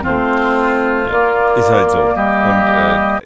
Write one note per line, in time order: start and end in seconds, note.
0.00 1.10 A3
0.00 1.05 C4
0.00 2.14 F4
0.00 1.10 C5
1.10 2.15 A#3
1.10 3.20 A#3
1.10 2.15 D5
2.15 3.20 G3
2.15 3.20 G4
2.15 3.20 D#5